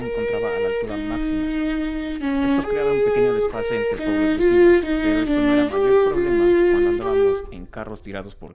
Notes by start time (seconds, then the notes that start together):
0.00 A#4
0.89 D#4
2.20 C#4
2.63 G#4
3.53 A#4
3.98 D#4
4.38 F4
4.82 D#4
5.26 D4
5.71 G4
6.13 F4
7.01 G4